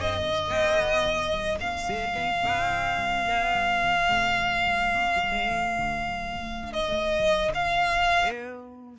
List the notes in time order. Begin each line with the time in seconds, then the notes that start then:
0.00 D#5
1.60 F5
6.72 D#5
7.54 F5